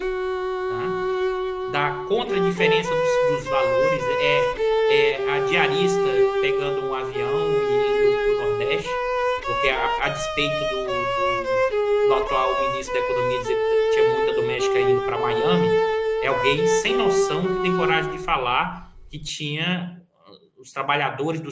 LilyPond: \new Staff \with { instrumentName = "violin" } { \time 4/4 \tempo 4 = 105 fis'1 | g'8 a'8 b'4 c''4 b'4 | a'4 g'2.~ | g'8 gis'2. b'8~ |
b'8 cis''8 ais'8 dis''4. cis''4 | c''8 gis'4 cis''4 b'4 a'8~ | a'4. g'4 a'4.~ | a'8 b'8 a'8 g'4 fis'4. | }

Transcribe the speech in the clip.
tá? da contradiferença dos, dos valores, é, é, a diarista pegando um avião e indo para o Nordeste, porque a, a despeito do, do, do, atual ministro da Economia dizer que tinha muita doméstica indo para Miami, é alguém sem noção que tem coragem de falar que tinha uh, os trabalhadores do